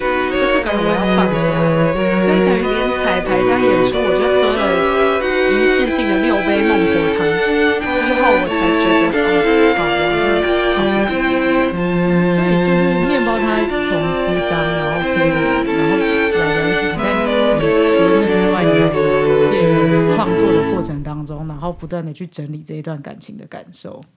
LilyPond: <<
  \new Staff \with { instrumentName = "violin" } { \time 4/4 \tempo 4 = 92 b'8 cis''8 dis''4 cis''2 | dis''4 b'4 d''4 e''4 | fis''4 g''2 fis''4 | g''4 a''4 f''2 |
g''2 a''2~ | a''2 g''2 | a''8 g''8 fis''4 e''8 d''8 cis''4 | d''4 cis''8 b'4. a'4 | }
  \new Staff \with { instrumentName = "violin" } { \time 4/4 fis'4 b'2 ais'4 | b'4 fis'4 b'2~ | b'2 a'2 | b'4 cis''4 a'4 d''4~ |
d''4 c''2.~ | c''4 d''2 c''8 ais'8 | a'2 b'4 a'4~ | a'8 gis'8 a'4. gis'8 e'4 | }
  \new Staff \with { instrumentName = "viola" } { \time 4/4 dis'4 gis'2 fis'4~ | fis'4 dis'4 fis'4 g'4 | fis'4 e'2 d'4~ | d'4 e'4 d'8 e'8 f'4~ |
f'4 e'4 f'2~ | f'2. e'4~ | e'4 d'4 b4 e'4 | d'8 e'8 fis'4 e'8. d'16 cis'4 | }
  \new Staff \with { instrumentName = "cello" } { \time 4/4 b8 ais8 gis8 fis8 e4 fis4 | b4 b,4 b4 cis'4 | dis'4 e'4 cis'4 d'4 | b4 a4 d'8 c'8 ais8 a8 |
ais8 g8 c'4 f2 | f'8 e'8 d'8 c'8 ais4 c'4 | cis'4 d'4 gis4 a8 cis'8 | fis8 e8 d4 e4 a,4 | }
>>